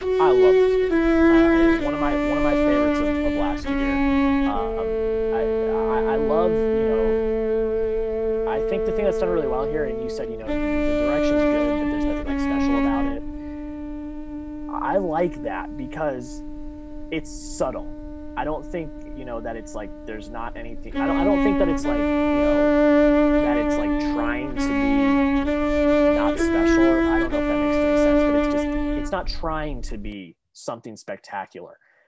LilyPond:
\new Staff \with { instrumentName = "viola" } { \time 4/4 \tempo 4 = 66 fis'4 e'4 d'2 | cis'4 a2.~ | a2.~ a8 d'8~ | d'4. cis'4 d'4.~ |
d'1~ | d'2. cis'4 | d'2. cis'4 | d'4 e'4 d'2 | }